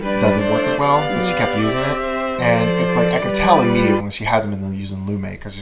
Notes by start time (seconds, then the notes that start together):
0.00 G3 D4 B4 D5
0.39 A3 C5
0.81 B3 G4 D5 F5
1.62 C4 E5
2.01 C5
2.38 F3 A4 D5
3.21 G3 G4 B4
3.61 F4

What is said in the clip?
doesn't work as well, but Mm-hmm. she kept using it. And it's like I can tell immediately when she hasn't been using Lume because she